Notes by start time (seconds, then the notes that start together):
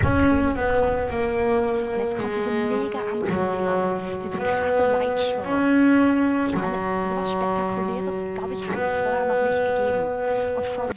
0.02 C#4
0.55 B3
1.10 A#3
2.19 G#3
3.28 F#3
4.37 B3
5.44 C#4
6.54 F#3
8.73 B3